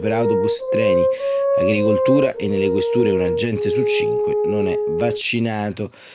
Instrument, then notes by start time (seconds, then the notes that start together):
horn
0.00 A#4
0.58 C5
1.17 C#5
1.74 C5
2.34 A#4
3.51 G#4